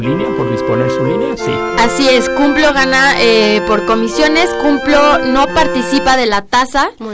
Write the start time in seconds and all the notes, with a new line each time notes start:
0.00 C3 E4 G4 C5
0.70 C4
1.02 A#3
1.36 A3 F4 A4 F5
1.71 F3
2.05 C4 C5 G5
2.40 E4
2.73 F3 F4 A5
4.09 A#3 D5 G5
4.77 C4 E4 C5
5.46 F3 F4 A5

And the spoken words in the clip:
línea, por disponer su línea, sí. Así es, Cumplo gana eh, por comisiones, Cumplo no participa de la tasa.